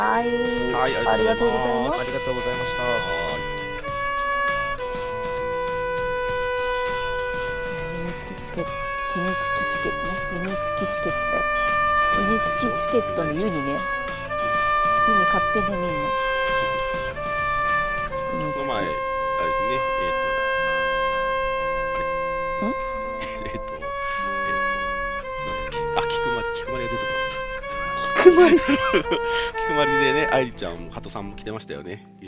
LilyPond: \new Staff \with { instrumentName = "oboe" } { \time 4/4 \tempo 4 = 63 ais'2 b'2 | cis''4 b'2.~ | b'4 cis''2 d''4~ | d''2 cis''4 d''4~ |
d''8 c''4. d''4 c''4~ | c''1~ | c''4 cis''4. c''8 ais'4 | c''4 cis''4 c''8 ais'8 a'4 | }